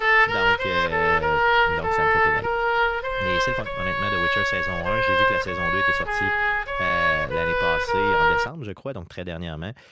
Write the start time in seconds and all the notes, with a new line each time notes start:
0.00 A4
0.27 A#4
0.58 C5
0.91 A4
1.21 A#4
1.82 A4
2.42 A#4
3.02 C5
3.64 C#5
4.84 C5
5.47 C#5
6.05 G#4
6.66 C#5
7.29 B4
7.87 A#4